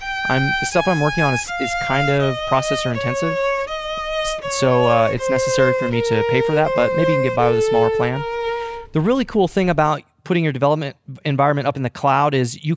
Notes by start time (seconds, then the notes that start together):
0.00 G5
0.71 G#5
1.47 F5
2.19 D#5
2.94 C#5
3.67 D#5
4.41 C#5
5.18 C5
5.91 A#4
6.64 C5
7.37 A4
8.11 A#4